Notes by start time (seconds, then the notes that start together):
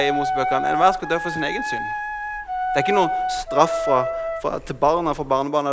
0.00 F#5
1.01 G#5
2.45 F#5
3.46 E5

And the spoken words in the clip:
i Mosebøkene enhver skal dø for sin egen synd. Det er ikke noen straff fra, fra, til barna fra barnebarna.